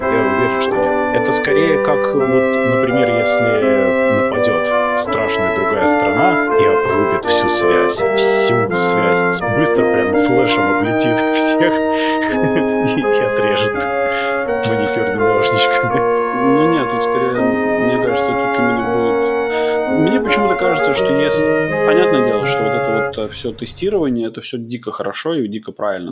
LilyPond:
<<
  \new Staff \with { instrumentName = "trumpet" } { \time 4/4 \tempo 4 = 83 c''4 d''2 e''4 | f''4 e''4 d''4 e''4 | f''4 c''4 d''4 e''4 | f''4 d''8 dis''8 f''4 g''4 |
ais''4 gis''2 f''4 | fis''4 f''4 cis''2 | dis''4 f''4 fis''2 | f''4 dis''2 f''4 | }
  \new Staff \with { instrumentName = "horn" } { \time 4/4 g'4. a'8 b'4 c''4 | d''4 c''4 d''4 a'4~ | a'4. g'8 f'4 g'4 | a'4 f'4 ais'2~ |
ais'4 gis'4 c''4 cis''4~ | cis''4 c''4 ais'2 | gis'2 ais'4. gis'8~ | gis'8 cis''4. c''4 cis''4 | }
  \new Staff \with { instrumentName = "trombone" } { \time 4/4 e'4 d'4 g'2~ | g'2~ g'8 f'8 e'4 | d'8 e'8 f'8 e'8 d'8 c'8 ais4 | c'4 ais4. f'8 dis'4~ |
dis'2 gis'2 | ais'4 f'2. | dis'4 cis'2 dis'4 | f'8 fis'16 gis'16 ais'4 gis'2 | }
  \new Staff \with { instrumentName = "tuba" } { \time 4/4 c'4 b4 g4 c'4 | b4 c'4 b4 cis'4 | d'4 a4 ais8 a8 g4 | f4 ais8 c'8 d'4 dis'4~ |
dis'4 c'4 gis4 cis'4 | ais4 a4 ais2 | c'4 cis'4 ais4. c'8 | cis'8 ais8 fis8 dis8 gis4 cis4 | }
>>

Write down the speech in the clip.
Я уверен, что нет. Это скорее как вот, например, если нападет страшная другая страна и обрубит всю связь, всю связь, быстро прямо флешем облетит всех и, отрежет маникюрными ножничками. Ну нет, тут скорее, мне кажется, тут именно будет... Мне почему-то кажется, что если... Понятное дело, что вот это вот все тестирование, это все дико хорошо и дико правильно,